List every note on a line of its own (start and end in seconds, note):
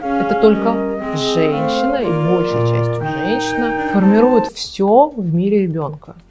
0.00 0.51 C#4
0.00 0.97 C#4
0.00 0.50 G#4
0.00 0.50 F5
0.51 1.01 G3
0.51 1.01 A#4
0.51 1.51 D#5
0.97 1.51 G#3
0.97 1.97 C4
0.97 1.51 G#4
1.51 2.01 A3
1.51 2.02 C5
1.51 2.01 F5
2.01 2.51 A#3
2.01 3.01 F4
2.01 4.03 A#4
2.01 2.99 D5
2.51 3.01 A#2
2.99 3.51 D#3
2.99 4.49 D#4
2.99 3.99 G5
3.51 3.76 D#4
3.76 3.99 D4
3.99 4.49 C4
3.99 4.49 A5
4.05 4.49 C5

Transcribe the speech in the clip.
это только женщина и большей частью женщина формирует все в мире ребенка.